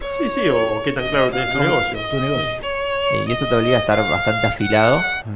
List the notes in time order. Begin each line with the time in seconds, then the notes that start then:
0.01 C#5
0.98 D#5
1.32 F5
1.94 D#5
2.62 C#5
3.26 D#5
3.90 F5
4.59 F#5